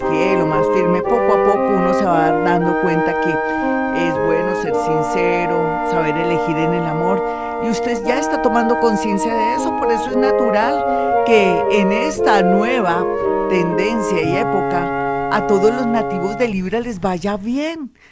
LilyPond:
<<
  \new Staff \with { instrumentName = "flute" } { \time 4/4 \tempo 4 = 116 c''2 d''4 dis''4 | f''4 g''2. | gis''4 f''2.~ | f''2.~ f''8 g''8~ |
g''4. ais''4 gis''4 dis''8~ | dis''8 f''2 dis''4 f''8~ | f''8 cis''2 c''4 f''8~ | f''1 | }
  \new Staff \with { instrumentName = "horn" } { \time 4/4 g'4 c''4 b'4 c''4 | ais'2. c''4~ | c''4 ais'2.~ | ais'1~ |
ais'2~ ais'8 gis'8 ais'8 c''8~ | c''8 cis''2. c''8~ | c''8 ais'2 gis'4.~ | gis'1 | }
  \new Staff \with { instrumentName = "saxophone" } { \time 4/4 dis'2 g'2 | f'4 dis'2.~ | dis'4 d'2.~ | d'2.~ d'8 dis'8~ |
dis'2.~ dis'8 gis'8~ | gis'4. ais'2 f'8~ | f'4. dis'2 cis'8~ | cis'1 | }
  \new Staff \with { instrumentName = "tuba" } { \time 4/4 c'4 gis4 g4 c'4 | d'4 dis'2 c'4 | gis4 ais2.~ | ais2.~ ais8 dis'8~ |
dis'2 cis'8 c'8 ais8 gis8~ | gis8 cis'8 c'8 ais8 gis8 g4 a8~ | a8 ais8 gis8 g4 gis4 cis8~ | cis1 | }
>>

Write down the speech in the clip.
fiel o más firme, poco a poco uno se va dando cuenta que es bueno ser sincero, saber elegir en el amor. Y usted ya está tomando conciencia de eso, por eso es natural que en esta nueva tendencia y época a todos los nativos de Libra les vaya bien.